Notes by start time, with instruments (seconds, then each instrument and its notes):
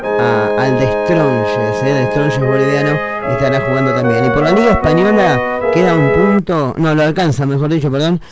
0.00 tuba G#3, trombone D#4, horn C5, trumpet G#5
2.41 trombone G#4, trumpet D#5
3.19 tuba C#4, horn C#5, trumpet E5
4.00 tuba A#3, trombone F#4, trumpet F#5
4.41 trumpet E5
4.79 tuba B3, horn B4, trumpet D#5
5.60 tuba A#3, trombone G#4, trumpet E5
6.01 tuba G#3